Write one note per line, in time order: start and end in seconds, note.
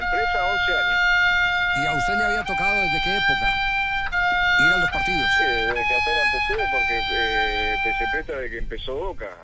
0.00 2.44 F5
2.44 4.09 G5
4.11 4.91 F5
4.91 5.73 G5
5.75 6.57 G#5
6.57 8.22 G5